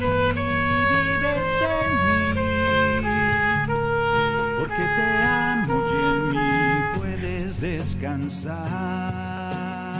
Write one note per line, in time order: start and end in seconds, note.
0.00 0.33 B4
0.35 1.35 C#5
1.35 1.68 C5
1.68 2.35 C#5
2.35 3.01 C5
3.03 3.68 G#4
3.68 4.68 A#4
4.69 5.67 G#4
5.67 6.34 A#4
6.34 7.01 G#4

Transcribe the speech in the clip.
vives en mí, porque te amo y en mí puedes descansar,